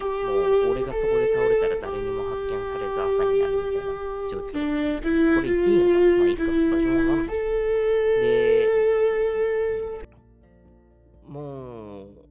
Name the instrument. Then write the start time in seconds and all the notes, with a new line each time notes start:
viola
0.00 G4
0.91 A4
1.84 G4
4.53 D4
5.04 E4
5.45 F4
6.38 E4
7.28 A4